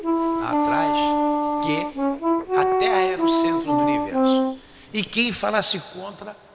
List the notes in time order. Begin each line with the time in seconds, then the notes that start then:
0.00 E4
0.46 D4
1.92 C#4
2.18 E4
2.45 F#4
3.15 E4
3.63 D4
4.10 C4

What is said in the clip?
lá atrás, que a Terra era o centro do universo. E quem falasse contra